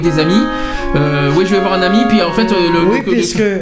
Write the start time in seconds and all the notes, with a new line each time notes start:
0.00 C4 D#4 D#5 G#5
0.75 C#4 F4 C#5
1.13 F#4
1.50 C#3 G#4 F5
2.23 F#3 F#4 A#5
2.62 F4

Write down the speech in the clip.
des amis, euh, oui je vais voir un ami puis en fait euh, le, Oui, le- puisque